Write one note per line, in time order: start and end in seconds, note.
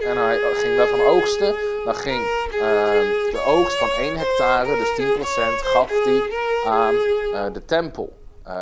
0.00 2.07 G#4
2.07 2.49 A#4
2.51 3.33 G#4
3.33 4.17 C#5
4.18 4.60 C5
4.64 4.99 A#4
4.99 5.20 G#4
5.23 5.63 C#5
5.63 5.84 C5
5.88 6.30 G#4
6.30 6.70 A#4
6.70 7.54 G#4